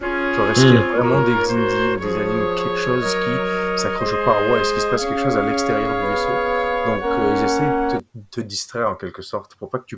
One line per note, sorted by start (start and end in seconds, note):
0.00 0.49 C#4
0.00 1.51 F4
0.00 1.01 G#4
0.00 2.99 C#5
0.53 0.97 C4
0.97 1.97 A#3
0.97 1.48 A#4
1.48 1.98 F#4
1.48 1.97 C5
1.98 3.00 F3
1.98 2.98 G#4
1.98 3.99 C#5
2.99 4.00 F#3
2.99 4.00 A#4
2.99 4.97 D#5
3.99 5.00 G#3
3.99 7.00 G#4
3.99 4.99 C5
4.97 6.00 C#4
4.97 8.00 C#5
4.97 6.97 F5
6.00 7.00 B3
6.99 8.00 A#3
6.99 8.00 C#4
6.99 7.99 F#5